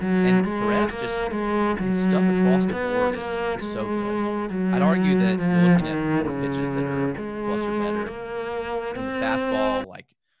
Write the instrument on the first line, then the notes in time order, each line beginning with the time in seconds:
cello
0.00 F#3
0.44 G#3
0.90 A#3
1.31 G#3
1.79 F#3
2.72 B3
3.14 A#3
3.59 G#3
4.49 F#3
5.39 F3
5.80 D#3
6.24 C#3
7.16 G#3
8.06 A#3
8.95 C4